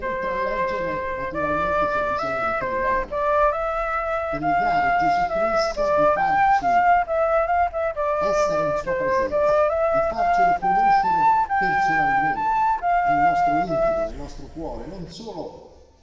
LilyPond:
\new Staff \with { instrumentName = "flute" } { \time 4/4 \tempo 4 = 136 c''2. d''4~ | d''4 e''4 c''4 d''4 | e''2 f''2 | e''4 d''4 g''4 f''4 |
e''4 f''8 e''8 d''2 | c''4 d''4 e''4 f''4 | g''4 a''4 g''2 | a''4 f''2 e''4 | }